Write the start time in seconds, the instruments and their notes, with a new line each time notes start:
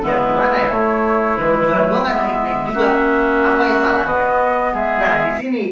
0.00 bassoon G#3, clarinet B3, oboe E4, flute B4
0.70 clarinet A3, bassoon A3, flute C#5
1.37 bassoon E3, clarinet G#3, flute B4
1.71 bassoon F#3, clarinet A3
2.04 bassoon G#3, clarinet B3, flute E5
2.73 bassoon A#3, clarinet C#4, oboe F#4
4.04 bassoon B3, clarinet B3, flute D#5
4.72 bassoon G#3, oboe G#4, flute E5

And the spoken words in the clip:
ya gimana ya? Ya penjualan gua nggak naik naik juga. Apa ya salahnya nah di sini